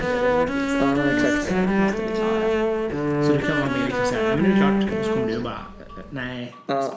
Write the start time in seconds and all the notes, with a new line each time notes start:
0.00 B3
0.47 C#4
0.96 D4
1.49 F#3
1.68 G3
1.92 A3
2.91 D3
3.41 D4
3.66 C#4
3.90 B3
4.14 A3
4.38 G3
4.89 A3